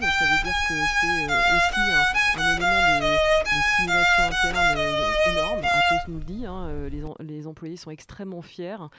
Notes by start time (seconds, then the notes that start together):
0.00 G5
0.44 G#5
1.28 F5
1.72 F#5
2.14 G#5
2.38 F#5
2.60 F5
3.00 D#5
3.45 G#5
3.87 F5
4.30 F#5
4.54 F5
4.75 D#5
5.62 F5